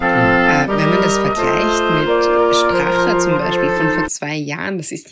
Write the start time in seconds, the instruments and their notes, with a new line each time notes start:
0.00 bassoon F3, clarinet C4, oboe A4, flute F5
0.66 bassoon G3, clarinet G4, oboe A#4, flute D#5
1.35 bassoon A3, clarinet F4, oboe C5
2.05 bassoon A#3, flute D5
2.39 oboe A#4
2.71 bassoon F3, flute C5
3.40 oboe A4
3.76 clarinet D#4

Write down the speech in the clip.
Mhm. Äh, wenn man das vergleicht mit Strache zum Beispiel von vor zwei Jahren, das ist